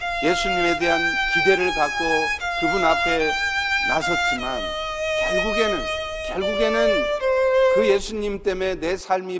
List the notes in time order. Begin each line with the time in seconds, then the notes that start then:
0.00 F5
0.80 G5
1.59 G#5
2.40 F5
3.19 G5
4.01 F5
4.38 D#5
6.40 D5
7.20 C5